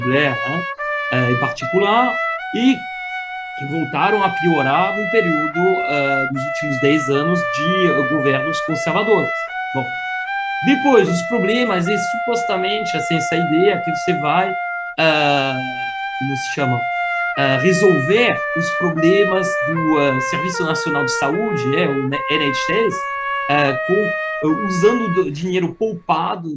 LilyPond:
\new Staff \with { instrumentName = "trumpet" } { \time 4/4 \tempo 4 = 76 cis''4 d''4 e''4 fis''4~ | fis''4 g''4 e''4 f''4 | e''4 d''2 e''4 | fis''4 g''4 e''4 f''4~ |
f''2. g''4~ | g''4 f''4 dis''4 d''4 | dis''8 d''8 c''4 ais'4 gis'4 | c''4 cis''4 dis''4 cis''4 | }